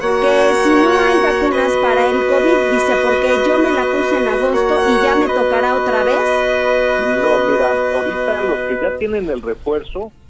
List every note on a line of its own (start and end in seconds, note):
0.00 1.50 A#3
0.00 9.03 F#4
0.00 1.51 C#5
0.00 1.50 F#5
1.51 4.51 B3
1.51 4.51 B4
1.51 4.52 D#5
4.51 5.26 A#3
4.51 5.28 C#5
4.51 5.25 F#5
5.25 9.03 B3
5.25 9.03 B4
5.25 9.00 D#5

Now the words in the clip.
que si no hay vacunas para el COVID, dice, porque yo me la puse en agosto y ya me tocará otra vez. No, mira, ahorita los que ya tienen el refuerzo,